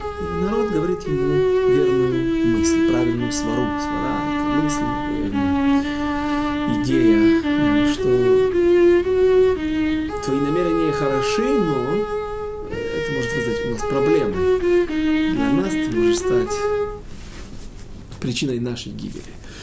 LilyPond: \new Staff \with { instrumentName = "viola" } { \time 4/4 \tempo 4 = 113 gis'2 fis'2 | e'2 d'2~ | d'2 cis'4 d'4~ | d'4 e'4 d'4 fis'4 |
f'4 fis'4 dis'4 gis'4~ | gis'1 | ais'2 gis'4 fis'8 f'8 | dis'4 cis'8 dis'8 f'8 fis'8 gis'4 | }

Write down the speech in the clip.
народ говорит ему верную мысль, правильную свару. Свара– это мысль, эм, идея, э, что твои намерения хороши, но э, это может вызвать у нас проблемы. Для нас ты можешь стать причиной нашей гибели.